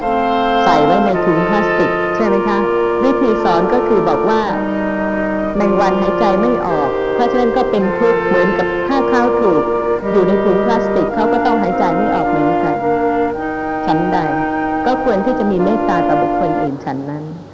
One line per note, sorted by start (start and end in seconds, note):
0.00 1.11 A3
0.00 1.09 C4
0.00 1.11 C5
0.00 1.12 F5
1.09 2.23 F3
1.09 4.43 F4
1.09 2.22 A4
1.09 2.22 D#5
2.22 3.35 A#3
2.22 7.77 A#4
2.22 4.45 D5
3.35 4.43 A3
4.43 5.54 G3
4.43 5.55 D#4
4.50 5.54 D#5
5.54 6.65 F3
5.54 6.66 F4
5.54 6.65 D5
6.65 7.76 D#3
6.65 7.77 G4
6.65 8.89 C5
7.76 8.87 F3
7.76 10.01 F4
7.76 8.90 A4
8.89 10.00 A#3
8.89 16.67 A#4
8.89 10.00 D5
10.00 11.12 G3
10.00 11.11 G4
10.00 11.09 D#5
11.09 11.68 A#3
11.09 11.66 D4
11.09 13.32 F5
11.68 12.22 C4
11.68 12.23 D#4
12.22 12.77 D4
12.22 12.78 F4
12.78 13.35 A#3
12.78 13.34 D4
13.32 15.56 D#4
13.32 15.55 D#4
13.32 15.55 G5
15.55 16.67 D4
15.55 16.66 F4
15.55 16.67 F5